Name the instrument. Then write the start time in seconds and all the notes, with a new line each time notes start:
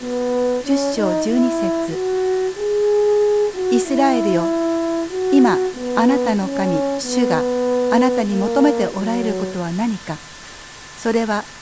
horn
0.00 B3
0.63 C#4
0.95 D#4
1.26 E4
1.89 F#4
2.56 G#4
3.54 F#4
3.84 E4
5.09 F#4
5.74 B3
6.40 C#4
7.02 B3
8.28 A#3
8.94 F#3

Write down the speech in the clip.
10章12節。イスラエルよ今あなたの神主があなたに求めておられることは何か。それは